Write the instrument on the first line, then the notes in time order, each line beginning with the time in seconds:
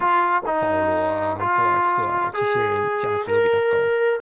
trombone
0.00 F4
0.45 D#4
1.40 F4
2.33 G#4
3.26 A#4